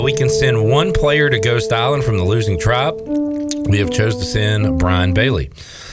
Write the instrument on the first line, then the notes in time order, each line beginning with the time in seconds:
tuba
0.00 A3
3.06 D4
3.82 B3
4.60 C4